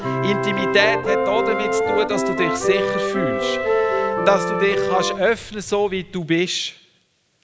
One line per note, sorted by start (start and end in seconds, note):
0.00 0.55 C3
0.00 0.76 E4
0.00 1.03 G4
0.00 1.05 C5
0.55 0.80 C4
0.76 1.02 A#3
0.76 1.02 D4
1.02 1.28 A3
1.02 1.83 C4
1.02 1.31 C5
1.02 2.08 F5
1.32 1.59 G3
1.32 1.58 A#4
1.58 1.85 A3
1.58 2.10 A4
1.84 2.08 B3
1.84 2.10 D4
2.08 2.60 C4
2.08 2.37 E4
2.08 2.35 G4
2.08 2.60 E5
2.35 2.60 F4
2.35 2.59 A4
2.59 3.13 G3
2.59 3.63 G4
2.59 3.11 B4
2.59 3.13 D5
3.12 3.38 C4
3.12 4.67 C5
3.12 4.16 E5
3.38 3.63 B3
3.63 3.89 A3
3.63 4.67 A4
3.89 4.15 G3
4.16 4.68 F3
4.16 5.19 D5
4.67 5.21 G3
4.67 4.94 G4
4.67 5.19 B4
4.94 5.20 F4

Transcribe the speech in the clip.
Intimität hat auch damit zu tun, dass du dich sicher fühlst. Dass du dich kannst öffnen so wie du bist.